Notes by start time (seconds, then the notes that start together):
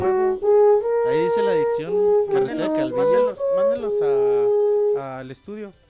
0.00 F#4
0.42 G#4
0.81 A#4
1.87 G#4
2.27 G4
2.50 D#4
2.90 B4
3.37 C#5
3.79 G#4